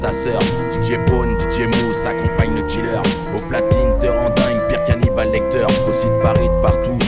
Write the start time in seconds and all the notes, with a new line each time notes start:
0.00 A#4
3.51 C5
3.98 D5
5.02 C5